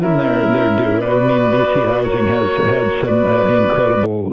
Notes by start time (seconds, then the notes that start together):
0.00 C#4 E4 A#4 E5
1.00 B3 F#4 B4 D5
2.03 A#3 C#5
3.06 B3 B4 D5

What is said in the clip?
them their, their due, I mean, BC Housing has had some uh, incredible